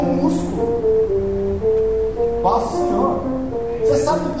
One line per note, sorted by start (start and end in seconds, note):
0.00 0.53 F3
0.57 0.81 A#3
0.81 1.06 A3
1.06 1.60 G3
1.60 2.14 A3
2.15 2.70 A#3
2.72 3.23 F4
3.23 3.50 C4
3.51 3.78 A#3
3.78 4.05 A3
4.08 4.33 F3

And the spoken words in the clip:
um músculo. Paz o Senhor. Você sabe